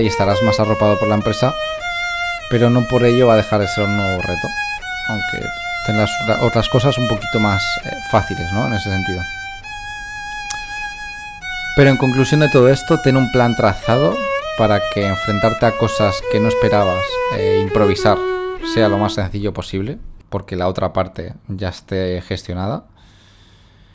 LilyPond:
\new Staff \with { instrumentName = "violin" } { \time 4/4 \tempo 4 = 100 ais'8 c''8 cis''4 dis''4 f''4 | dis''2 f''4 gis''4 | fis''4 f''2 dis''4 | f''4 g''2. |
gis''2. fis''4 | gis''4 fis''2 d''8 cis''8 | dis''4 e''4 cis''4 b'4 | cis''8 b'8 a'8 gis'8 fis'4 e'4 | }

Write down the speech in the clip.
y estarás más arropado por la empresa, pero no por ello va a dejar de ser un nuevo reto, aunque tendrás otras cosas un poquito más eh, fáciles, ¿no? En ese sentido. Pero en conclusión de todo esto, ten un plan trazado para que enfrentarte a cosas que no esperabas, e improvisar, sea lo más sencillo posible, porque la otra parte ya esté gestionada.